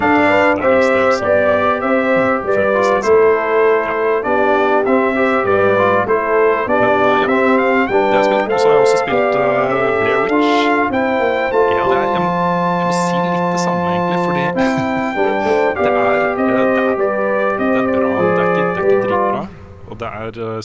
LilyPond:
<<
  \new Staff \with { instrumentName = "trumpet" } { \time 4/4 \tempo 4 = 99 f''4 e''4 d''4 e''4 | d''4 c''2 d''4 | e''4 d''4 c''4 d''4 | e''8 f''8 g''4 f''2 |
e''4 f''4 g''4 a''4~ | a''1 | g''2 f''4 dis''4 | d''4 dis''8 d''2~ d''8 | }
  \new Staff \with { instrumentName = "horn" } { \time 4/4 a'8 b'8 c''4 d''4 c''4 | b'4 a'2 g'4~ | g'8 c''8 b'4 a'4 g'4~ | g'4 b'4 c''4 d''4 |
a'2 c''2~ | c''1~ | c''4 b'8 c''8 d''4 c''4 | b'4 c''2 b'4 | }
  \new Staff \with { instrumentName = "trombone" } { \time 4/4 d'4 g'2.~ | g'8 f'8 e'2 d'4 | c'8 g'4 f'8 e'4 d'4 | c'4 d'4 a'4 g'4~ |
g'4 f'4 e'4 f'4~ | f'1 | e'4 d'4 g'2~ | g'2 gis'4 g'8 f'8 | }
  \new Staff \with { instrumentName = "tuba" } { \time 4/4 d'4 c'4 b4 c'4 | g4 a2 b4 | c'4 g4 a4 b4 | c'4 g4 a4 b4 |
cis'4 d'4 c'8 ais8 a8 g8 | f1 | c'4 g8 a8 b4 c'4 | g4 c'4 f4 g4 | }
>>